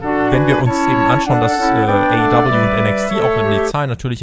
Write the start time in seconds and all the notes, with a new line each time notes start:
0.00 D4 F#4 A4 F#5
0.31 B4 G#5
0.64 C#4 E4 C#5 A5
1.24 D4 A4 F#5
1.57 C#4 E4
1.85 B3 D4 D5 G5
2.16 A3 F#5
2.45 G3 B4 E5
3.08 A3 A4 C#5
3.43 G4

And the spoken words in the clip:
wenn wir uns eben anschauen, dass äh, AEW und NXT, auch wenn die Zahlen natürlich